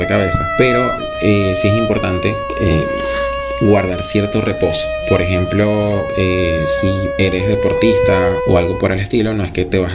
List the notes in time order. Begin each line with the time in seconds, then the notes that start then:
0.00 E5
0.98 D#5
1.94 C#5
3.93 D#5
5.91 C#5
7.38 B4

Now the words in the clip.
de cabeza. Pero eh, sí es importante eh, guardar cierto reposo. Por ejemplo, eh, si eres deportista o algo por el estilo, no es que te vas